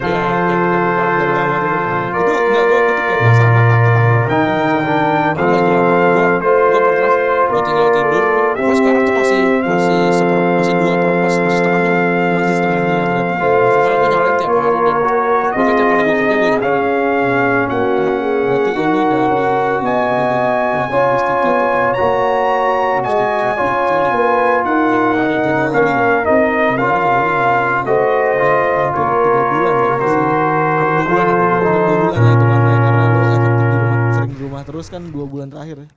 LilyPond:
<<
  \new Staff \with { instrumentName = "trumpet" } { \time 4/4 \tempo 4 = 56 c''2 d''2 | g''4 f''4 c''4 d''4 | e''4 f''2.~ | f''4. cis''4 dis''4 f''8~ |
f''8 fis''2 gis''4.~ | gis''8 ais''4 gis''4. fis''4 | f''8 dis''8 f''4 dis''4 cis''4 | c''2 ais'2 | }
  \new Staff \with { instrumentName = "horn" } { \time 4/4 a'2 ais'2~ | ais'4 a'4 c''4 ais'8 a'8 | g'4 a'2.~ | a'8 c''4 ais'4 gis'4.~ |
gis'8 fis'8 gis'8 ais'4 dis''4 cis''8~ | cis''4. dis''8 cis''8 b'8 ais'4~ | ais'2 c''4 ais'4~ | ais'4 a'4 f'2 | }
  \new Staff \with { instrumentName = "trombone" } { \time 4/4 f'1 | dis'8 d'8 c'4 f'2 | c'1~ | c'8 f'4. fis'8 f'8 dis'8 cis'8~ |
cis'4. fis'2 f'8~ | f'8 fis'4. f'4. dis'8 | cis'8 dis'8 f'4 fis'8 f'4. | fis'4 f'8 dis'8 cis'2 | }
  \new Staff \with { instrumentName = "tuba" } { \time 4/4 f2 ais4 ais,4 | dis4 f4 a4 ais4 | c'4 f2.~ | f8 a4 ais4 c'4 cis'8~ |
cis'8 ais4 dis'8 cis'8 b4 cis'8 | b8 ais4 gis8 cis'8 ais8 dis'4 | ais8 c'8 cis'4 a4 ais4 | dis4 f4 ais,2 | }
>>